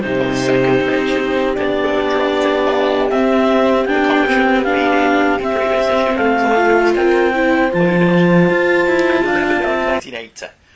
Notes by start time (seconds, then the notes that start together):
0.00 C3 D#4 G4 C5
0.80 C4
1.54 B3 D4 D5
3.09 C4 E5
3.85 B3 D4 G5
4.26 C4
4.63 D4 F5
5.39 C4 E5
6.16 A3 A4 F5
6.56 F4
6.95 C4 A#4 G5
7.34 E4 C5
7.71 F3 F4 A5
8.49 F4
8.86 E4
9.24 D4 F5
9.63 C4 E5